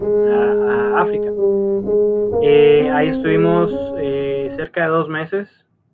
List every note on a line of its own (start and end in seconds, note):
0.00 1.36 G#3
1.36 1.82 G3
1.85 2.31 G#3
2.32 2.78 A#3
2.78 3.23 C4
3.23 3.70 G#3
3.70 4.62 C#4